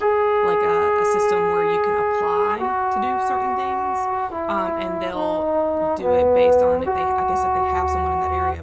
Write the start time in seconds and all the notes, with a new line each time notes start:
0.00 G#4
2.59 F#4
4.31 E4
5.14 D#4
6.00 B3
6.85 F#4